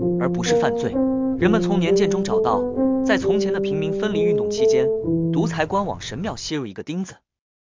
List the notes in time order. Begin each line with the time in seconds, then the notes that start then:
0.00 F3
0.45 A#3
0.92 C4
1.40 F3
1.86 G3
2.29 A3
2.50 B3
2.75 C4
3.22 G3
4.11 G#3
4.57 A3
5.03 E3